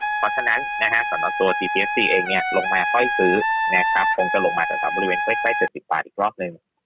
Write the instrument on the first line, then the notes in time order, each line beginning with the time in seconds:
trumpet
0.00 G#5
2.26 F#5
2.63 G#5
3.39 A5
4.18 G#5